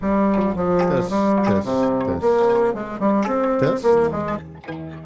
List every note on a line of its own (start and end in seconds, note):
0.01 0.55 G3
0.55 1.09 F3
1.09 1.63 G3
1.63 2.18 C3
2.21 2.74 A#3
2.74 2.99 G#3
2.99 3.26 G3
3.26 3.81 C4
3.82 4.10 A#3
4.11 4.38 G#3